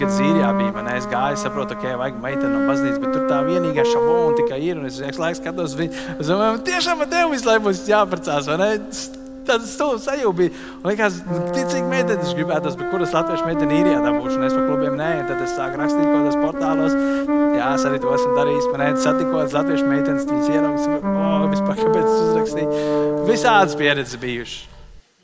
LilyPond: \new Staff \with { instrumentName = "bassoon" } { \time 4/4 \tempo 4 = 80 g4 gis2 cis'4 | c'4 ais4 c'2~ | c'1~ | c'2. f4~ |
f4 f'8 e'8 d'4 c'4 | f'4 d'4 cis'4 d'8 c'8 | b4 c'4 cis'4 d'4 | g4 a4 d2 | }